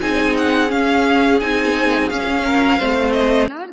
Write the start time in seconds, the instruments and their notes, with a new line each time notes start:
0.00 cello C4, viola D#4, violin G#4 G#5
0.37 violin F#5
0.68 viola C#4, cello C#4, violin F5
1.39 cello C4, viola D#4, violin G#5
2.08 viola C#4, cello C#4, violin F5
2.44 violin A#4
2.78 cello A3, viola C4, violin C5
3.12 violin D#5